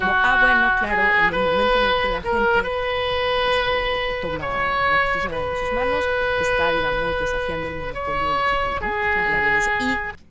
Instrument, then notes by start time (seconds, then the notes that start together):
oboe
0.00 F#4
0.88 G#4
1.32 B4
2.24 A#4
2.63 B4
4.41 C#5
5.31 B4
7.94 C#5
8.80 G#4